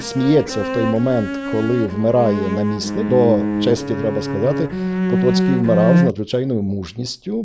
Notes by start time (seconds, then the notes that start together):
0.00 A#3
0.49 C4
0.96 C#4
1.88 G#3
2.83 G#2
3.76 C#3
4.70 F#3
5.66 F3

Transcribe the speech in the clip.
сміється в той момент, коли вмирає намісник, до честі треба сказати, Потоцький вмирав з надзвичайною мужністю.